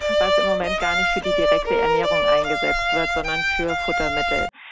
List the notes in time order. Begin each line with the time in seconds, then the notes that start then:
0.00 D5
0.64 D#5
0.80 F5
1.23 D5
1.65 A#4
2.03 D5
2.44 F5
3.23 G5
3.68 F5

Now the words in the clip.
was im Moment gar nicht für die direkte Ernährung eingesetzt wird, sondern für Futtermittel.